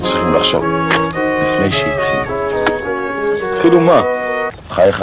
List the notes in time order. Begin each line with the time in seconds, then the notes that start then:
0.00 F#3 C4 D#4 G#4
0.57 E3 C#4 G#4 C#5
0.84 A#4
1.12 D#3 F#4 C5 D#5
1.70 C#3 G#4 C#5 E5
1.98 F#4 D#5
2.24 C#4 E4 G#4 C#5
2.52 B3 D#4
2.82 A#3 C#4 F#4
3.13 G#3 G#4
3.38 F#3 F#4 A#4
3.94 B3 B4 D#5
4.24 A#4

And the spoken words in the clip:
צריכים לחשוב לפני שהתחילו. התחילו מה? חייך